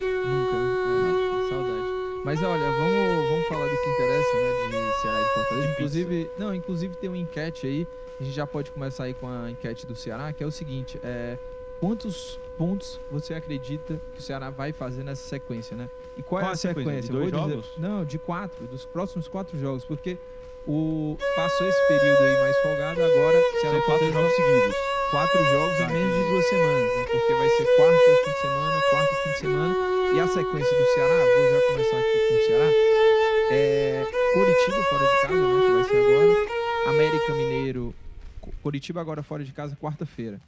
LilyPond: \new Staff \with { instrumentName = "violin" } { \time 4/4 \tempo 4 = 51 fis'2 ais'4 b'4 | cis''4 b'2.~ | b'1~ | b'1~ |
b'2 cis''4. b'8 | ais'8 b'8 cis''4 b'4 ais'8 b'8 | cis''4 fis'4 b'4 a'4~ | a'4 b'8 cis''8 fis'8 gis'8 ais'4 | }